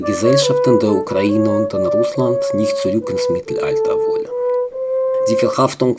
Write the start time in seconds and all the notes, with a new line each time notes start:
0.02 D5
0.22 C#5
0.42 B4
0.85 A4
1.07 B4
1.28 C#5
1.72 D5
2.12 C#5
3.00 B4
3.46 A4
4.26 B4
4.71 C5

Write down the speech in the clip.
Gesellschaft in der Ukraine und in Russland nicht zurück ins Mittelalter wollen die Verhaftung